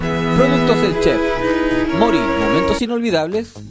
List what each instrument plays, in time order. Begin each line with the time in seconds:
0.00 cello E3, viola B3, violin G#4 E5
0.92 viola E4, cello E4, violin B4
1.40 cello D#4
1.87 cello C#4, violin A#4 C#5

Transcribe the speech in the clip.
Productos El Chef, Mori, Momentos Inolvidables